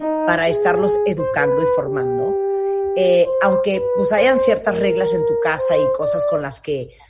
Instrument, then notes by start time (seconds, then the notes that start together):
horn
0.00 D#4
0.46 G#4
1.16 C5
1.37 B4
1.83 G4
3.23 C5
3.71 B4
4.14 C5
4.63 A#4
5.55 C5
5.98 D5